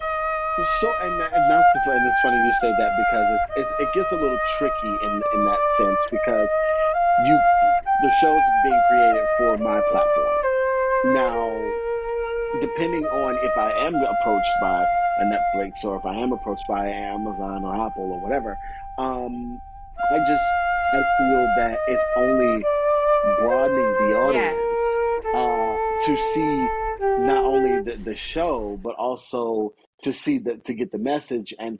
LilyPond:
\new Staff \with { instrumentName = "flute" } { \time 4/4 \tempo 4 = 69 dis''4. f''8 g''4 f''4 | dis''2 d''4 dis''4 | f''4 g''4 f''8 dis''8 d''4 | c''4 ais'2 dis''4 |
f''2 g''2~ | g''2. f''4~ | f''4 dis''4 d''4 c''4 | ais'4 a'2 g'4 | }